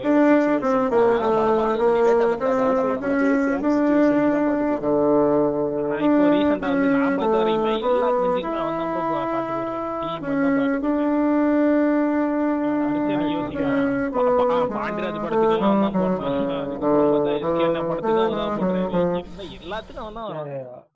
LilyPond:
\new Staff \with { instrumentName = "bassoon" } { \time 4/4 \tempo 4 = 100 d'4 c'8 ais8 a4 ais4 | c'4 cis'4 d'2 | d2 d'4 cis'4 | a4 b4 e'2~ |
e'4 cis'4 d'2~ | d'2~ d'8 cis'4 b8~ | b8 gis4 a8 g8 fis8 cis4 | d4 e4 a8 gis8 fis8 f8 | }